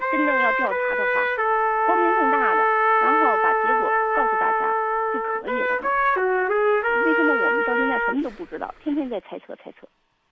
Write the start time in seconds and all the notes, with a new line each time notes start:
0.00 C5
0.69 B4
1.37 A4
5.47 B4
5.82 C#5
6.16 F#4
6.49 G#4
6.83 A#4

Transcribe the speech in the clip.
真正要调查的话，光明正大的，然后把结果告诉大家就可以了吗？为什么我们到现在什么都不知道，天天在猜测猜测？